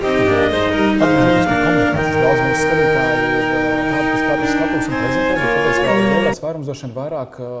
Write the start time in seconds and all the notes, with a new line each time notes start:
0.00 C4 D#4 G4 D#5
0.27 A#3 D4
0.50 G#3 D#4 C5
0.71 G3 A#4
0.98 G#3 C5 F5
1.20 F3
1.46 A#3 D4 A#4
1.93 D#3 D#4 G5
3.89 D#4
4.41 D4
4.89 C4 C5 G#5
5.35 A#3 F4 C#5
5.86 G3 A#3 A#5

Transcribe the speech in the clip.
Jā, jā. Atgriežoties pie komunikācijas, daudz mūsu skatītāji ir tādi, kas kāpj uz skatuves un prezentē, bet patiesībā lielais vairums droši vien vairāk